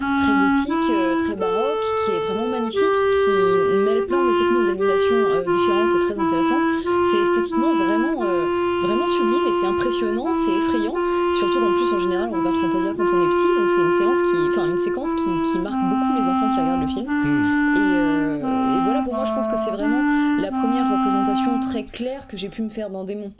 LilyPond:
\new Staff \with { instrumentName = "clarinet" } { \time 4/4 \tempo 4 = 88 cis'4 e'4 a'2 | g'2 f'4 g'4 | f'4 e'4 f'4 e'4 | f'2. e'4 |
f'2 e'4 f'4~ | f'2 e'4 c'4~ | c'4 d'2 c'4 | a4 d'4 c'2 | }